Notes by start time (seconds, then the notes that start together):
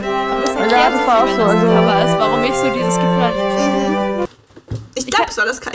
0.00 C4 G4 E5
0.29 A#3
0.54 A3 A4 F5
0.83 B3 D4
1.11 C4 E4 G4 E5
1.38 F3 F4 A4
1.65 G4 B4 D5
1.93 E3
2.19 D3 C5 E5
2.48 C3 F5
2.76 F3 A4 D5
3.32 G3 G4
3.90 B4
4.13 F4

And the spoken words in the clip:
Aber das Ja, erklärt das so viel, wenn so, das also- ein Cover ist, warum ich so dieses Gefühl hatte. Ich, Ich glaube, es war das Cover.